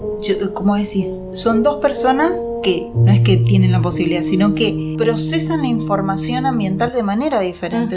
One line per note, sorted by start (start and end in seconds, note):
0.00 0.97 G#3
0.97 1.47 F#3
1.50 1.94 G#3
1.94 2.93 A#3
2.94 3.90 A#2
3.90 6.85 D#3